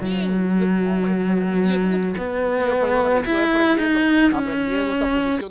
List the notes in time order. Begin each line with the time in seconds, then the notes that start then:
0.00 F#3
2.17 B3
3.25 E4
3.77 D#4
4.31 C#4